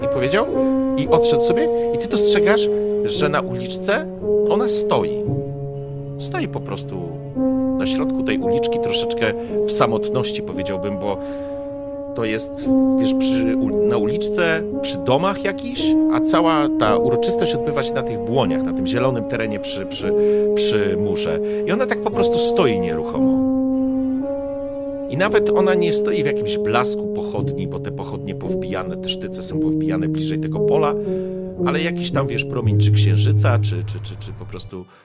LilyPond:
\new Staff \with { instrumentName = "tuba" } { \time 4/4 \tempo 4 = 57 cis'8 c'8 ais4 gis4 fis4 | gis4 cis2 c'4 | ais4 gis4 cis'2 | c'4 gis4 cis'4 dis'4 |
ais4. c'8 cis'4 gis4~ | gis4 ais4 c'4 cis'4 | gis2 cis4 fis4 | dis4 gis8 fis8 f8 cis8 gis,4 | }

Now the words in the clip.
i powiedział, i odszedł sobie. I ty dostrzegasz, że na uliczce ona stoi. Stoi po prostu na środku tej uliczki, troszeczkę w samotności, powiedziałbym, bo to jest, wiesz, przy, na uliczce, przy domach jakiś, a cała ta uroczystość odbywa się na tych błoniach, na tym zielonym terenie przy, przy, przy murze. I ona tak po prostu stoi nieruchomo. I nawet ona nie stoi w jakimś blasku pochodni, bo te pochodnie powbijane, te sztyce są powbijane bliżej tego pola, ale jakiś tam, wiesz, promień czy księżyca, czy, czy, czy, czy po prostu